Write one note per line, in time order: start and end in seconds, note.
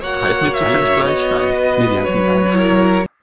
0.00 1.02 A#3
0.00 2.53 F#4
0.00 1.53 C#5
0.00 0.53 F#5
0.53 1.04 E5
1.02 2.03 B3
1.02 2.04 D#5
1.55 2.57 B4
2.04 3.06 F#3
2.04 3.06 C#5
2.53 3.03 E4
2.53 3.06 A#4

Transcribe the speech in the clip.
das Heißen die zufällig gleich? Nein. Nee, die heißen gar nicht gleich.